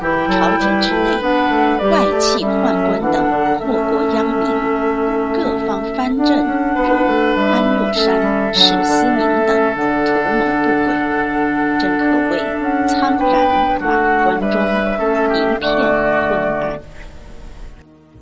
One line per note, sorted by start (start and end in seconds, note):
0.00 0.27 E3
0.00 1.20 E4
0.00 0.28 G4
0.00 1.22 G5
0.27 0.57 F#3
0.27 0.58 A4
0.59 0.89 G3
0.59 2.40 B4
0.89 1.19 A3
1.20 1.49 B3
1.20 1.80 D4
1.20 1.78 F#5
1.49 1.79 A3
1.78 2.10 G3
1.78 2.40 G4
1.78 2.38 D5
2.10 2.40 A3
2.40 2.70 G3
2.40 3.00 C#4
2.40 6.74 A4
2.40 3.00 E5
2.71 3.00 F#3
3.00 3.28 E3
3.00 3.60 D4
3.00 3.59 F#5
3.28 3.58 D3
3.59 6.16 A3
3.59 6.15 C#4
3.59 6.14 E5
6.15 7.91 D4
6.15 6.45 D4
6.15 7.35 F#5
6.45 6.75 C#4
6.74 7.05 B3
6.74 7.94 B4
7.06 7.35 A3
7.35 7.94 G3
7.35 8.55 E5
7.91 8.21 A3
7.91 8.51 C#4
7.91 13.19 A4
8.21 8.51 G3
8.54 8.84 F#3
8.54 9.44 D4
8.54 9.14 F#5
8.86 9.16 D3
9.14 9.75 A3
9.14 9.74 E5
9.44 9.74 C#4
9.75 11.97 D3
9.75 14.97 D4
9.75 12.29 F#5
11.97 12.57 D4
12.29 12.59 E5
12.59 13.18 C#4
12.59 13.19 F#5
13.18 13.78 B3
13.18 13.79 B4
13.18 13.79 G5
13.79 14.39 A3
13.79 14.39 F#4
13.79 14.40 F#5
14.39 14.99 G3
14.39 14.98 B4
14.39 15.60 E5
14.97 15.58 A3
14.97 15.58 C#4
14.97 15.28 A4
15.28 15.58 G4
15.58 16.78 D3
15.58 16.79 A3
15.58 16.81 F#4
15.58 16.82 D5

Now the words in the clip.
朝廷之内外戚宦官等祸国殃民，各方藩镇如安禄山、史思明等图谋不轨，真可谓苍然满关中，一片昏暗。